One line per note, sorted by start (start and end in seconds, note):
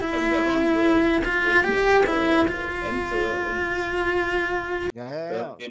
0.00 1.22 E4
1.25 1.63 F4
1.63 2.04 G4
2.06 2.46 E4
2.48 4.90 F4